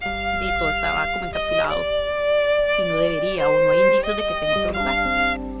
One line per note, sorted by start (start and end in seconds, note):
0.00 1.32 F5
1.32 1.66 D#5
1.69 3.37 D5
3.37 4.03 C5
4.03 4.70 D#5
4.73 5.37 F5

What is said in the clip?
de todo estaba como encapsulado y no debería o no hay indicios de que esté en otro lugar.